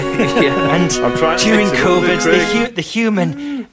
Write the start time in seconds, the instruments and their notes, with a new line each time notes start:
0.00 cello A#3, viola C#4, violin F#4 C#5
0.89 viola B3, cello B3, violin D#5
1.77 cello G#3, violin G#4 F5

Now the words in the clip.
yeah. and I'm trying to during mix it up a bit, COVID, the, hu- the human